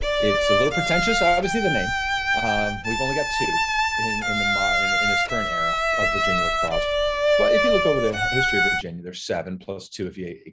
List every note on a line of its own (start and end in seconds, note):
0.02 0.71 D5
0.71 1.41 F5
1.42 2.84 G5
2.84 4.21 A5
4.21 5.27 F5
5.29 6.70 E5
6.71 8.12 D5
8.13 8.81 F#5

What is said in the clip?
it's a little pretentious, obviously the name. Um, we've only got two in in the in, in this current era of Virginia lacrosse. But if you look over the history of Virginia, there's seven plus two if you